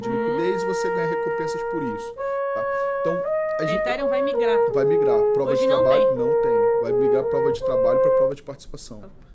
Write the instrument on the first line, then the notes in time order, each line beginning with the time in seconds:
horn
0.01 A#4
2.16 C#5
3.24 D#5
3.99 C#5
4.34 A#4
4.70 G#4
5.43 C5
6.16 A#4
6.85 G#4
7.21 A#4
7.61 C5